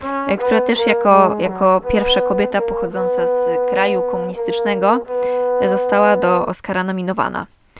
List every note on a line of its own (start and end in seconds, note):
0.01 0.37 C#4
0.38 0.74 B3
0.74 1.08 A#3
1.08 1.45 G#3
1.47 1.82 F#3
1.82 2.54 B3
2.54 2.90 A#3
2.90 4.33 B3
4.33 5.05 A#3
5.05 6.49 B3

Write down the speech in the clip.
która też jako, jako pierwsza kobieta pochodząca z kraju komunistycznego została do Oscara nominowana.